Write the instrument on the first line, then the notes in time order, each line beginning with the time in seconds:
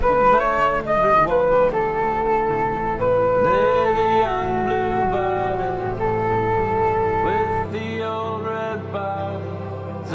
flute
0.01 B4
0.39 C#5
0.85 D#5
1.28 B4
1.72 A4
2.99 B4
3.85 A4
4.25 F#4
5.98 A4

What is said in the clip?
of everyone. Lay the young blue bodies with the old red bodies.